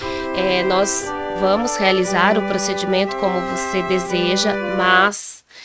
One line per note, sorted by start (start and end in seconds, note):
0.00 1.00 C4
0.00 1.02 E4
0.00 1.53 G4
0.00 1.00 C5
1.02 2.05 B3
1.02 2.03 D4
1.02 3.06 D5
1.53 2.03 A4
2.03 3.06 G3
2.03 4.57 G4
2.03 3.04 B4
3.06 4.05 C4
3.06 4.08 C5
3.06 4.07 E5
4.05 5.07 G3
4.05 5.08 B4
4.05 5.08 D5
4.57 5.08 F4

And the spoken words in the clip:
é, nós vamos realizar o procedimento como você deseja, mas